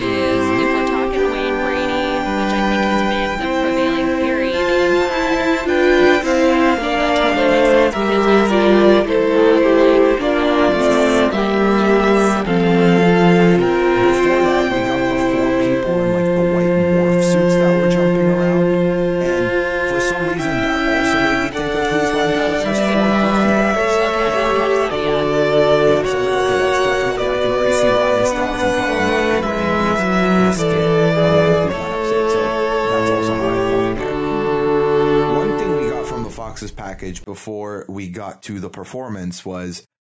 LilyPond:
<<
  \new Staff \with { instrumentName = "violin" } { \time 4/4 \tempo 4 = 53 c''4 g''2. | a''4 g''8 f''4. e''8 d''8 | c''4 d''4 e''4 f''4 | g''2 a''2~ |
a''2 g''4 fis''4 | e''2 d''4 fis''4 | d''4 fis''4 e''4 d''4 | cis''2 a'2 | }
  \new Staff \with { instrumentName = "violin" } { \time 4/4 g'2 b'4 c''4~ | c''4 b'8 c''8 d''8 c''8 ais'4 | a'8 g'8 f'4 g'4 a'4 | ais'8 c''16 d''16 c''2.~ |
c''2 e''4 d''4~ | d''4 cis''4 a'4 cis''4 | b'2. a'8 gis'8 | a'4. g'8 fis'2 | }
  \new Staff \with { instrumentName = "viola" } { \time 4/4 e'4 d'2 e'4 | f'8 e'8 f'8 e'8 d'4 g'8 f'8 | e'4 d'8 c'8 ais4 c'8 f'8~ | f'4 e'4 f'2~ |
f'2 e'4 a'4 | b'4 a'8 g'8 fis'2~ | fis'4 d'4 e'2~ | e'2 d'2 | }
  \new Staff \with { instrumentName = "cello" } { \time 4/4 c'4 b4 g4 c'4 | f'8 e'8 d'8 c'8 ais8 a8 g4 | a4 ais8 a8 g4 f4 | c'4 c4 f2~ |
f4 f'4 cis'4 d'4 | g4 a4 d4 ais4 | b4. a8 gis8 fis8 e4 | a4 a,4 d2 | }
>>